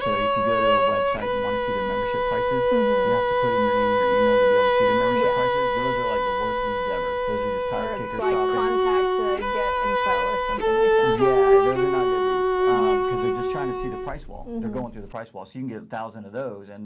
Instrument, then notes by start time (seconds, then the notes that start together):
violin
0.00 C#5
1.20 B4
8.20 F#4
9.41 B4
10.60 A4
11.18 G4
11.75 F#4